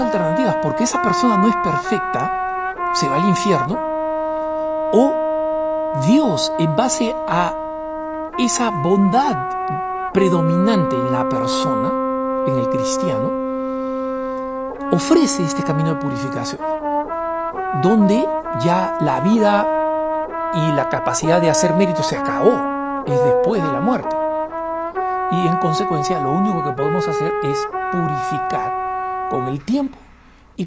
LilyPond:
\new Staff \with { instrumentName = "trombone" } { \time 4/4 \tempo 4 = 65 dis'4 f'4 fis'4 f'4 | dis'1~ | dis'4 f'4 fis'4 c'4~ | c'1 |
cis'2 dis'16 d'16 e'8 fis'8 dis'8 | e'4 dis'4 e'4 dis'4 | cis'4 b8 cis'8 dis'8 e'8 fis'4~ | fis'4 gis'4 fis'2 | }